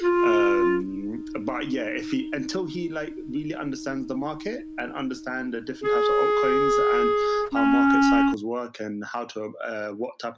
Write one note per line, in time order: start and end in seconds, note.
0.00 0.83 F4
0.83 5.81 D#4
5.81 7.48 G#4
7.52 8.34 C#4